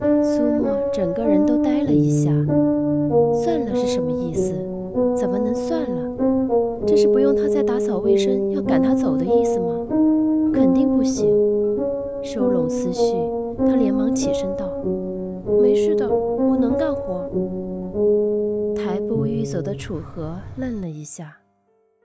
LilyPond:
\new Staff \with { instrumentName = "tuba" } { \time 4/4 \tempo 4 = 97 d'4 cis'4 d'4 d4 | d'4 ais4 b4 fis4 | b2 c'8 ais8 gis4~ | gis4 g4 c'4 ais4 |
dis'4 c'4 gis4 cis'4 | b4 ais4 c'4 cis'4 | fis4 gis4 ais8 c'8 cis'4 | fis4 gis2 cis4 | }